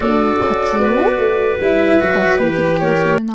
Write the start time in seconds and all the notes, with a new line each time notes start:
0.00 D4 F#4 A4 D5
0.41 C#4
0.78 B3 B4
1.17 A3
1.60 G3 E4 E5
2.00 F#3 F#4
2.38 E3 G4 B4
2.79 A#4 C#5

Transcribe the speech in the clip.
カツオ？なんか忘れてる気がするな。